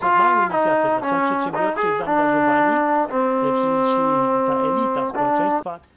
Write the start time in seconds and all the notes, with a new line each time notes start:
0.01 F4
0.50 D#4
1.02 C#4
1.54 D#4
1.76 G#4
2.06 D4
3.09 C4
5.15 D4